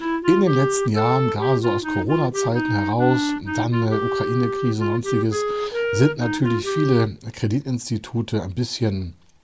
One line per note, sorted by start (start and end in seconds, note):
0.00 0.22 E4
0.22 0.45 F4
0.45 0.91 G4
0.93 1.38 A4
1.38 1.61 G4
1.61 1.82 F4
1.82 2.05 D#4
2.06 2.29 F4
2.32 2.51 G4
2.51 2.95 D#4
2.95 3.41 D4
3.43 3.66 D#4
3.70 3.88 F4
3.88 4.77 G4
4.77 5.00 F4
5.02 5.25 G4
5.29 5.71 G#4
5.71 6.17 A#4
6.17 6.40 D#4
6.41 6.62 F4
6.62 7.08 G4